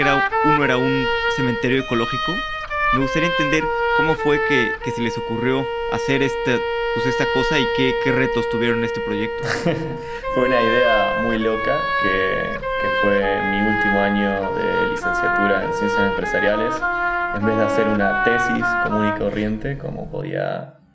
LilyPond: \new Staff \with { instrumentName = "oboe" } { \time 4/4 \tempo 4 = 100 g'8 a'8 ais'2 dis''4~ | dis''8 d''8 c''4 ais'4 a'4 | ais'1~ | ais'1~ |
ais'4 c''2 cis''4~ | cis''4 c''4 gis'2 | ais'4 f'4 ais'4 gis'8 dis'8 | f'4 cis'4 fis'4 f'8 dis'8 | }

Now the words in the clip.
era, uno era un cementerio ecológico. Me gustaría entender cómo fue que, que se les ocurrió hacer esta, pues esta cosa y qué, qué retos tuvieron en este proyecto. fue una idea muy loca que, que fue mi último año de licenciatura en ciencias empresariales en vez de hacer una tesis común y corriente, como podía